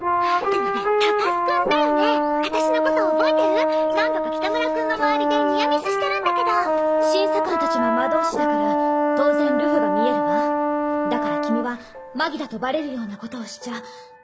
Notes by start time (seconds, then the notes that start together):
0.00 F4
0.43 G4
0.84 G#4
1.24 F4
1.67 D4
2.50 D#4
4.98 D4
5.84 G4
6.23 F4
6.65 D#4
7.49 E4
8.35 D4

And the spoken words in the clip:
高須くんだよね。私のこと覚えてる何度か北村くんの周りでニアミスしてるんだけど。審査官たちは魔導士だから、当然ルフが見えるわ。だから君は、マギだとバレるようなことをしちゃ、